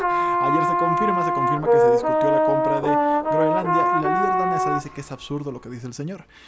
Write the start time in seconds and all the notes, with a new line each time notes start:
0.00 F4
1.65 A#3
2.02 D#4
2.85 D4
3.24 D#4
3.64 F4
4.03 F#4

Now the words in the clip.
ayer se confirma, se confirma que se discutió la compra de Groenlandia y la líder danesa dice que es absurdo lo que dice el señor.